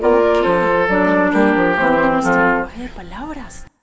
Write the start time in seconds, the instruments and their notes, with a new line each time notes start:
0.00 bassoon A#3, clarinet F4, oboe A#4, flute D5
0.41 bassoon F3, oboe A4, flute C5
0.88 bassoon F#3, clarinet D4, flute D5
1.31 bassoon G3, oboe G4, flute A#4
1.55 bassoon F3
1.77 bassoon E3, clarinet C4, flute C5
2.23 bassoon F3, oboe F4, flute A4